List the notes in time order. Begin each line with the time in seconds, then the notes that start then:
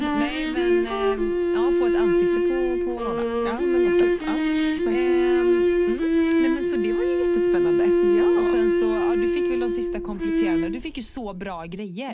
0.00 D4
0.30 D#4
0.55 F4
0.89 G4
1.17 F4
2.97 A#3
3.58 F4
4.20 D#4
4.78 F4
5.99 E4
6.58 F4
10.19 E4